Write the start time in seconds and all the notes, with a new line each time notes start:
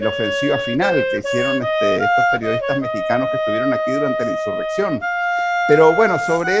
0.00 C#5
0.79 C5
1.23 C#5
1.61 D#5
1.99 F5
2.41 D#5
2.61 C#5
2.81 D#5
5.00 F5
6.41 F#5